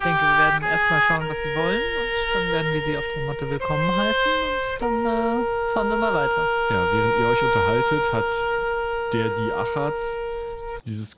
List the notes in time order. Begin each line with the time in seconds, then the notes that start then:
0.00 G4
0.61 G#4
1.19 A#4
3.59 C5
4.80 A#4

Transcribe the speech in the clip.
denke, wir werden erstmal schauen, was Sie wollen. Und dann werden wir Sie auf der Motte willkommen heißen. Und dann fahren wir mal weiter. Ja, während ihr euch unterhaltet, hat der die Achatz, dieses